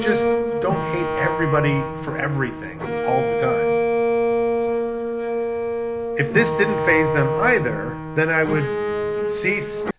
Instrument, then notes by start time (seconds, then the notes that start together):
double bass
0.00 A#3
0.70 D#3
2.84 A#3
6.34 D#3
8.47 G#3